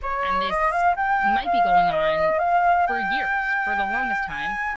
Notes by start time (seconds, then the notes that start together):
0.02 C#5
0.49 D#5
0.71 F5
0.96 G5
1.44 F5
1.91 D#5
2.39 F5
2.87 G5
4.28 G#5